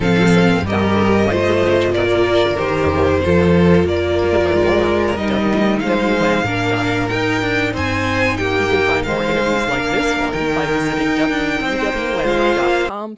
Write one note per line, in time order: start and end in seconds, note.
0.00 0.63 F3
0.00 0.65 C4
0.00 0.63 A4
0.00 0.66 F5
0.64 1.29 G3
0.64 1.29 G4
0.64 1.29 A#4
0.64 1.93 D#5
1.29 1.92 A3
1.29 2.57 F4
1.29 1.92 C5
1.92 2.56 A#3
1.92 3.21 A#4
1.92 2.57 D5
2.57 3.23 D#3
2.57 3.21 G4
2.57 3.86 C5
3.23 3.85 F3
3.23 5.17 F4
3.23 3.88 A4
3.85 4.49 A#3
3.85 5.82 A#4
3.85 5.16 D5
4.53 5.16 G#3
5.16 5.81 G3
5.16 6.46 D#4
5.16 5.79 D#5
5.79 6.44 G#3
5.79 6.44 C5
5.79 7.08 F5
6.44 7.09 A#3
6.44 7.10 D4
6.44 7.72 A#4
7.08 9.68 D#4
7.08 7.41 D#4
7.08 7.72 G5
7.41 7.73 D4
7.72 8.38 C4
7.72 8.37 C5
7.72 8.37 G#5
8.37 9.05 A#3
8.37 9.02 G4
8.37 9.01 G5
9.03 9.68 G#3
9.03 9.70 C5
9.03 10.32 F5
9.68 10.32 A#3
9.68 10.32 D4
9.68 11.64 A#4
10.32 10.97 D#3
10.32 12.23 D#4
10.32 12.25 G5
10.97 11.29 D#4
11.29 11.60 D4
11.60 11.92 C4
11.60 12.89 C5
11.93 12.24 A#3
12.23 12.56 G#3
12.23 12.88 F4
12.23 12.89 F5
12.56 12.88 A#3